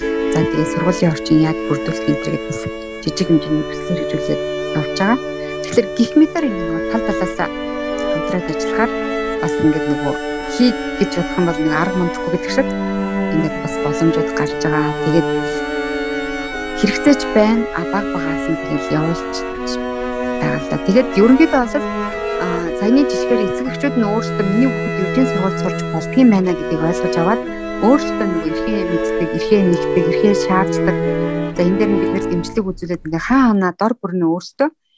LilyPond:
<<
  \new Staff \with { instrumentName = "violin" } { \time 4/4 \tempo 4 = 59 a'8 b'8 cis''2 d''4~ | d''2~ d''16 cis''4 d''8.~ | d''16 e''4 fis''2~ fis''8.~ | fis''16 e''2 fis''4.~ fis''16~ |
fis''4~ fis''16 e''2 dis''8.~ | dis''8. e''16 fis''16 e''4 dis''4 e''8.~ | e''2 dis''4 e''4 | cis''4 b'2 a'4 | }
  \new Staff \with { instrumentName = "violin" } { \time 4/4 e'4 a'2.~ | a'2.~ a'8. gis'16 | a'2.~ a'16 b'8.~ | b'4~ b'16 a'2~ a'8.~ |
a'16 gis'2 fis'4.~ fis'16~ | fis'4~ fis'16 b'2~ b'8.~ | b'1 | a'2 gis'4 e'4 | }
  \new Staff \with { instrumentName = "viola" } { \time 4/4 cis'8 d'8 e'2 fis'4~ | fis'2~ fis'16 e'4 d'8.~ | d'16 cis'4 d'2~ d'8.~ | d'4~ d'16 cis'4 d'4.~ d'16~ |
d'16 dis'4 cis'2 b8.~ | b16 cis'4 gis'4 fis'4 gis'8.~ | gis'2 fis'4 e'4~ | e'4 fis'4 e'8 d'8 cis'4 | }
  \new Staff \with { instrumentName = "cello" } { \time 4/4 a2. d4~ | d2~ d16 a4 b8.~ | b16 a4 d'4 cis'4 b8.~ | b16 g4 a4 d4 cis'8.~ |
cis'16 c'4 cis'4 ais4 b8.~ | b16 ais4 gis8 ais8 b4 e8.~ | e2 b4 gis4 | a4 d4 e4 a,4 | }
>>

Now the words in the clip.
За тэгээ сургуулийн орчин яаж бүрдүүлэх энэ төргээд бас жижиг хэмжээний төсөл хэрэгжүүлээд явж байгаа. Тэгэхээр гих метр ингээд нөгөө тал талаасаа хамтраад ажиллахаар бас ингээд нөгөө хий гэж бодох юм бол нэг арга мундахгүй гэдэг шиг ингээд бас боломжууд гарч байгаа. Тэгээд хэрэгцээч байна. А баг багаас нь тэгэл явуулж байгаа л да. Тэгээд ерөнхийдөө бол а саяны жишгээр эцэг эхчүүд нь өөрсдөө миний хүүхэд ердийн сургуульд сурж болдгийм байна гэдгийг ойлгож аваад өөрсдөө нөгөө эрхээ мэддэг, эрхээ нэгдэг, эрхээ шаарддаг. За энэ дээр нь бид нэр дэмжлэг үзүүлээд ингээ хаа ханаа дор бүрнээ өөрсдөө